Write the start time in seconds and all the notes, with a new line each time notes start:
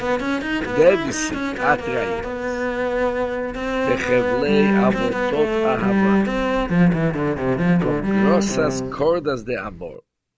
0.00 B3
0.20 C#4
0.41 D#4
0.65 B3
0.86 E4
1.11 D#4
1.33 C#4
1.57 B3
1.79 A#3
2.23 B3
3.54 C4
4.01 B3
4.47 G3
4.93 C4
5.12 B3
5.33 A3
5.81 G3
6.25 C4
6.69 F3
6.93 E3
7.14 D3
7.36 C3
7.58 F3
7.83 D3
8.03 G3
8.49 C3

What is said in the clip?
deve-se atraí-las. Bechevlei avotot ahava, com grossas cordas de amor